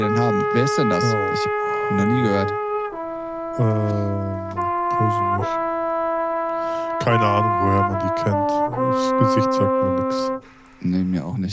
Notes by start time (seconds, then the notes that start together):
0.00 G#4
2.91 E4
4.56 F4
5.41 E4
7.09 F4
7.91 E4
8.29 D4
8.75 C4